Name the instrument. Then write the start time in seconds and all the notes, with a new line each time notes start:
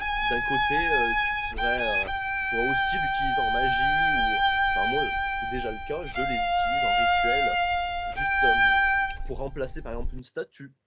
violin
0.00 G#5
1.57 G5
1.78 G#5
2.07 G5
6.14 F5
8.15 G5